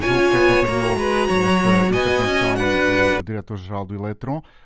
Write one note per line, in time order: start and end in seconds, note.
0.00 0.32 C#4
0.00 0.66 F4
0.00 0.96 C#5
0.00 0.65 G#5
0.32 0.63 B3
0.66 0.96 A#3
0.66 3.20 F#4
0.66 1.92 A#5
0.96 1.28 G#3
0.96 1.27 B4
1.27 1.93 F#3
1.27 1.91 C#5
1.91 2.25 B3
1.91 2.55 D#5
1.91 2.55 G#5
2.25 2.57 C#4
2.55 3.20 D4
2.55 3.20 B4
2.55 3.19 F#5